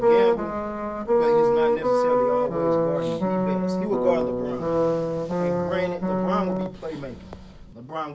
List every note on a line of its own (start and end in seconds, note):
0.00 0.35 A#3
0.35 1.06 G#3
1.07 1.77 A#3
1.81 2.48 B3
2.48 3.19 E3
3.19 3.88 F#3
3.88 4.59 B2
4.59 5.28 E3
5.28 5.98 F3
6.00 6.71 F#3